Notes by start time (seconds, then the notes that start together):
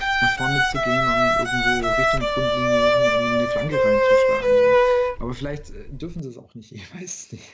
0.00 G5
0.37 F#5
0.74 E5
1.45 F#5
1.82 E5
2.20 D5
3.71 C5
4.42 B4